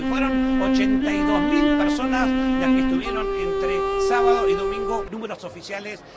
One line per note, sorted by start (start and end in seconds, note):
0.00 1.01 C4
1.01 1.99 D4
1.99 3.00 C4
3.04 5.07 G4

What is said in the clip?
Y fueron 80 82.000 personas las que estuvieron entre sábado y domingo, números oficiales